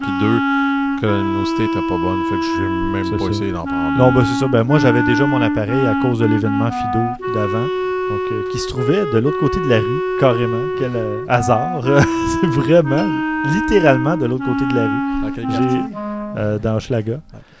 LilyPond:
\new Staff \with { instrumentName = "clarinet" } { \time 4/4 \tempo 4 = 117 cis'2 e'2~ | e'2. cis'4~ | cis'4 d'2 cis'4 | d'8 cis'8 b4 fis'2~ |
fis'4 gis'4 fis'2~ | fis'2 b4 e'4~ | e'4 dis'2. | cis'2 c'4 gis4 | }